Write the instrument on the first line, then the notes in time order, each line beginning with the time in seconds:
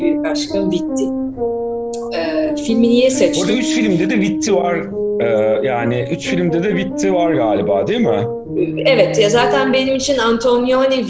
tuba
0.00 D4
0.49 D#4
0.87 C4
1.36 A#3
2.23 D#4
2.46 D4
2.68 C4
3.14 D4
3.57 D#4
4.45 G3
4.90 G#3
5.79 C#4
6.25 C4
6.47 A#3
6.70 C4
6.90 D4
7.12 D#4
7.56 G#3
8.02 A#3
8.45 D#3
9.36 G#3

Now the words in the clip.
büyük aşkım Vitti. Ee, filmi niye seçtim? Burada üç filmde de Vitti var. Ee, yani üç filmde de Vitti var galiba değil mi? Evet ya zaten benim için Antonioni,